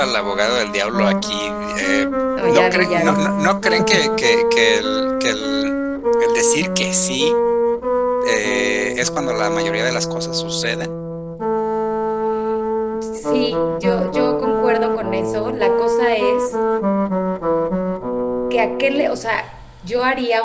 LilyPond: \new Staff \with { instrumentName = "bassoon" } { \time 4/4 \tempo 4 = 100 gis4. g8 gis4 cis'8 c'8 | ais8 gis8 g4 a4 ais4 | c'4 cis'4 ais4 fis4 | ais4 b4 b,4 e4~ |
e2. a4~ | a2 d8 e8 fis8 d8 | a4 a,4 ais4 b8 a8 | g8 fis8 e8 fis8 b,2 | }